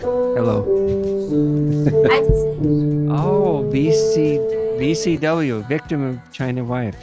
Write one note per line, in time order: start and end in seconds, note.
0.02 0.65 B3
0.65 1.28 G3
1.28 1.91 D3
1.91 2.55 A3
2.60 3.22 D3
3.22 3.84 G#3
3.84 5.13 A3